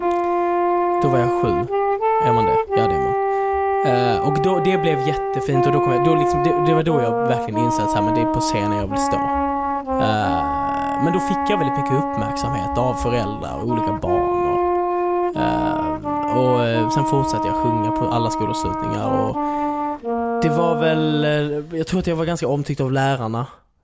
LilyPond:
\new Staff \with { instrumentName = "saxophone" } { \time 4/4 \tempo 4 = 90 f'2~ f'8 g'8 a'4 | g'1~ | g'16 f'2 ais4 dis'8.~ | dis'4~ dis'16 cis'4. c'8 cis'8.~ |
cis'1~ | cis'8 dis'8 f'2 dis'4 | d'4 dis'2.~ | dis'8 c'8 d'4 ais2 | }